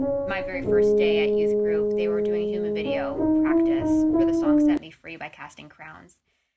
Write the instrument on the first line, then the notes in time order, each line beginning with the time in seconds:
tuba
0.00 C#4
0.65 G#3
2.84 C#4
3.19 D#4
3.48 E4
3.80 D#4
4.13 E4
4.43 D4